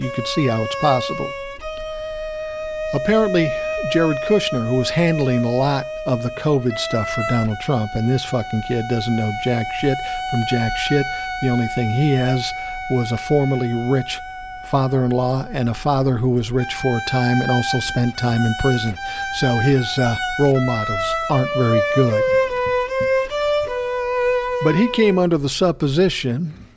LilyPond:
\new Staff \with { instrumentName = "violin" } { \time 4/4 \tempo 4 = 76 cis''2 dis''2~ | dis''1~ | dis''8 e''4 fis''2~ fis''8~ | fis''1~ |
fis''1~ | fis''4 g''2 fis''4 | g''4 fis''4 e''4 d''4 | c''8 b'8 c''8 d''8 b'2 | }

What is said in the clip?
you could see how it's possible. Apparently, Jared Kushner, who was handling a lot of the COVID stuff for Donald Trump, and this fucking kid doesn't know jack shit from jack shit. The only thing he has was a formerly rich father in law and a father who was rich for a time and also spent time in prison. So his uh, role models aren't very good. But he came under the supposition